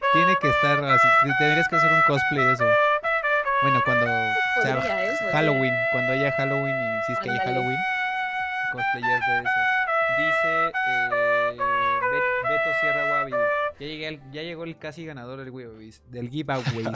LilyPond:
\new Staff \with { instrumentName = "trumpet" } { \time 4/4 \tempo 4 = 140 cis''4 d''4 e''4 fis''4 | e''4 fis''8 e''8 d''4 e''8 d''8 | cis''4 d''8 fis''4. e''4~ | e''1~ |
e''4 fis''2.~ | fis''8 g''8 a''8 g''8 fis''4 e''4~ | e''4 fis''4 d''4 cis''4 | b'4 e''2 d''4 | }